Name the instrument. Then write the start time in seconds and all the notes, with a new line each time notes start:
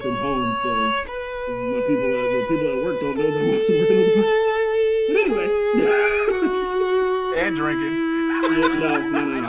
violin
0.00 C#5
1.07 B4
3.15 A4
5.28 G#4
6.30 F#4
7.39 E4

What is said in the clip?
from home, so my people at the people at work don't know that I'm also working on the podcast. But anyway, and drinking. Yeah, no, no, no, no,